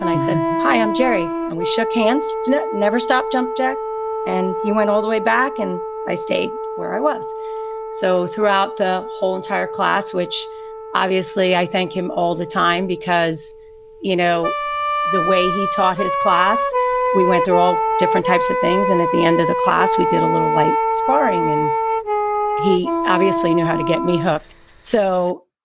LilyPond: \new Staff \with { instrumentName = "saxophone" } { \time 4/4 \tempo 4 = 79 e'2 a'2~ | a'1~ | a'1~ | a'1~ |
a'2. d''4~ | d''4 cis''4 b'4 a'4 | b'2 a'2~ | a'4 gis'4 e'2 | }